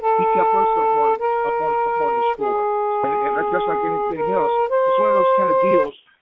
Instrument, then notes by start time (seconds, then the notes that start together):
saxophone
0.00 A4
1.18 A#4
2.37 G#4
4.14 A#4
4.68 C5